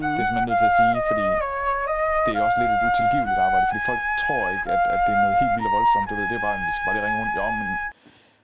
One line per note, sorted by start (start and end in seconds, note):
0.01 0.47 F#5
0.48 0.94 F5
0.94 1.40 D#5
1.41 1.86 C#5
1.86 2.33 D#5
2.33 3.25 F5
3.25 3.71 F#5
3.71 4.64 G#5
4.65 5.58 F5
5.59 6.05 A#5
6.06 7.92 G#5